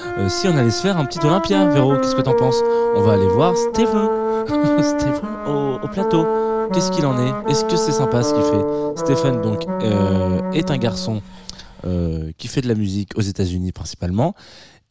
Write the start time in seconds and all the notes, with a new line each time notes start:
0.00 F4
1.15 E4
1.49 D4
1.88 C4
2.26 A#3
3.71 A3
4.47 D4
5.21 G#3
5.96 A3
6.68 F#3
7.06 G#3
7.42 A3
8.18 D3
8.95 E3
9.65 F#3